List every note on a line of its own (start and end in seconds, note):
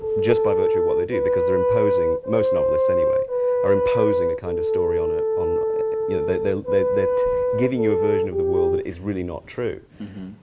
0.00 1.09 A4
1.09 2.20 B4
2.23 3.28 C5
3.28 4.39 B4
4.43 6.64 A4
6.64 7.75 B4
7.75 8.30 A4
8.30 8.86 G4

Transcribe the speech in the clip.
just by virtue of what they do because they're imposing most novelists anyway are imposing a kind of story on it. on you know they're, they're, they're t- giving you a version of the world that is really not true mm-hmm.